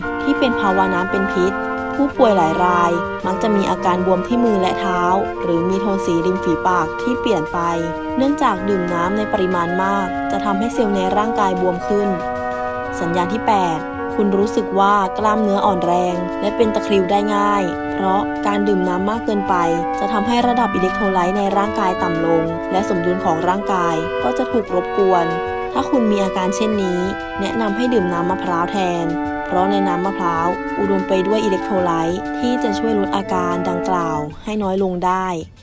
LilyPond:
<<
  \new Staff \with { instrumentName = "flute" } { \time 4/4 \tempo 4 = 56 ais'4 c''4 d''4 dis''4 | f''4 d''2 dis''4~ | dis''4 f''4 fis''4 dis''4 | cis''2 d''4 e''4 |
fis''2 g''4 fis''4 | e''2. fis''4 | d''4 g''2 fis''8 g''8 | a''4. g''8 fis''4 e''4 | }
  \new Staff \with { instrumentName = "oboe" } { \time 4/4 f'2 ais'4 a'8 ais'8 | c''4 ais'2. | gis'2 fis'2~ | fis'2. a'4~ |
a'2 b'8 cis''8 d''4 | cis''4 a'4 b'4 cis''4 | b'2 a'2~ | a'1 | }
  \new Staff \with { instrumentName = "clarinet" } { \time 4/4 d'4 c'4 g'4 f'4~ | f'2. dis'4~ | dis'4 cis'2 b4 | cis'2 b4 e'4 |
d'2. b4 | e'8 d'8 e'8 fis'8 g'4 fis'4~ | fis'4 e'2 d'4 | e'8 d'8 e'4 d'4 cis'4 | }
  \new Staff \with { instrumentName = "bassoon" } { \time 4/4 ais4 a4 g4 f8 g8 | a4 ais2 dis'4 | c'4 cis'4 ais4 b4~ | b4 ais4 b4 cis'4 |
d'2 b4 g4 | a4 cis'4 b4 ais4 | b4 e'4 cis'4 d'4 | cis'2 d'4 a4 | }
>>